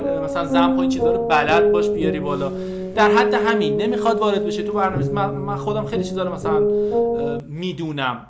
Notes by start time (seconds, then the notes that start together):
0.00 C#4
0.49 C4
0.98 A#3
1.48 G#3
2.00 F#3
2.94 G#3
4.94 C#3
5.93 F#3
6.43 G#3
6.91 A#3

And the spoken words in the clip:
مثلا XAMPP و این چیزها رو بلد باش بیاری بالا. در حد همین نمی‌خواد وارد بشه تو برنامه. من خودم خیلی چیزا رو مثلا می‌دونم